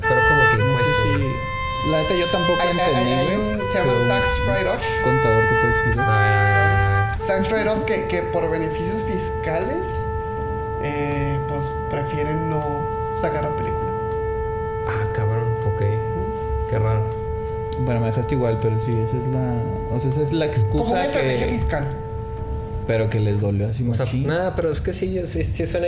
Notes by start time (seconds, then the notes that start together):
0.02 A4
0.58 B4
1.20 C5
3.57 B4
4.80 A4
5.96 G4
7.18 A4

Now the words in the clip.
Pero como que No impuestos. sé si. La neta, yo tampoco Hay, hay- entendí, hay un, se llama tax write-off. Contador te puede explicar. A ver, a ver, a ver, a ver. Tax write-off que, que por beneficios fiscales, eh, pues prefieren no sacar la película. Ah, cabrón, ok. Qué raro. Bueno, me dejaste igual, pero sí, esa es la. O sea, esa es la Como excusa una estrategia que. fiscal. Pero que les dolió así O sea, nada, pero es que sí, sí, sí suena